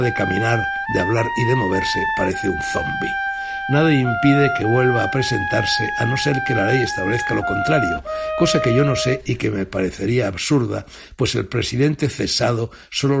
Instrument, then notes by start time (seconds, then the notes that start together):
clarinet
0.00 G5
0.85 A5
1.16 A#5
1.71 A5
2.32 G5
4.03 F5
4.61 G5
5.16 G#5
6.30 G5
6.86 G#5
7.41 F5
8.04 D#5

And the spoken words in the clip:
de caminar, de hablar y de moverse parece un zombi. Nada impide que vuelva a presentarse a no ser que la ley establezca lo contrario, cosa que yo no sé y que me parecería absurda, pues el presidente cesado solo